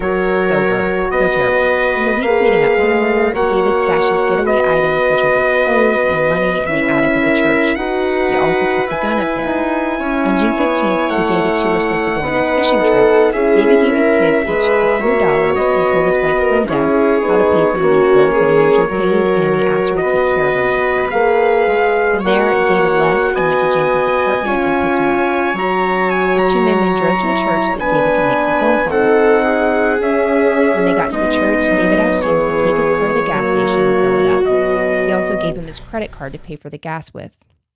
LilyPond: <<
  \new Staff \with { instrumentName = "trumpet" } { \time 4/4 \tempo 4 = 54 cis''4 dis''4 f''4 fis''4 | dis''2 e''4 fis''4 | gis''2 fis''2 | e''2 dis''4 cis''4~ |
cis''2 dis''4 f''4 | fis''4 gis''2 ais''8 gis''16 ais''16~ | ais''4 gis''4 fis''4 e''4 | dis''4 cis''2 dis''4 | }
  \new Staff \with { instrumentName = "viola" } { \time 4/4 ais'4 b'2 cis''4 | b'2~ b'8 ais'8 b'4~ | b'4 cis''2 b'8 a'8 | gis'8 ais'8 b'8 cis''4 b'16 ais'16 gis'4 |
fis'8 gis'8 ais'4 b'2 | cis''4 dis''4 cis''2~ | cis''4 b'4 a'8 gis'4. | dis'4 gis'4 fis'2 | }
  \new Staff \with { instrumentName = "horn" } { \time 4/4 fis'2 gis'4 fis'4~ | fis'2 e'4 fis'4 | e'2. dis'4 | e'4 gis'8 fis'4. e'8 dis'8 |
cis'4 fis'2 gis'4 | fis'2 f'4 fis'4~ | fis'8 e'8 d'4 dis'4 cis'4 | b2 ais4 fis4 | }
  \new Staff \with { instrumentName = "bassoon" } { \time 4/4 fis4 b4 ais8 gis8 ais4 | b2 cis'4 dis'4 | e'8 dis'8 cis'8 b8 a4 b4 | cis'4 gis8 ais8 b4 cis'8 b8 |
ais4 fis4 b4 ais8 gis8 | ais4 b4 cis'4 fis4~ | fis4 b4 c'4 cis'4 | gis8 fis8 e4 fis4 b,4 | }
>>